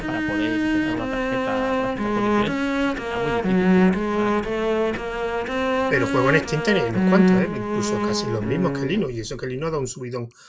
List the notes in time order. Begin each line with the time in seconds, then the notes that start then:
0.00 D#4
0.97 C4
1.97 G#3
2.46 C#4
2.97 A#3
3.43 F#3
3.94 G#3
4.44 A3
4.96 A#3
5.47 C4
5.93 C#4
6.43 A#3
6.94 F#3
7.43 G#3
8.43 C#3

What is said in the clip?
Para poder integrar una tarjeta gráfica en condiciones, era muy difícil jugar en Mac, ¿no? Pero juego en Steam tenéis unos cuantos, ¿eh? incluso casi los mismos que Linux, y eso que Linux ha dado un subidón